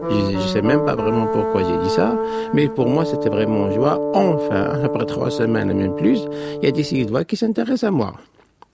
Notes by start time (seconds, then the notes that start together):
0.00 E3
0.32 F#3
0.62 D3
0.96 A3
2.76 D3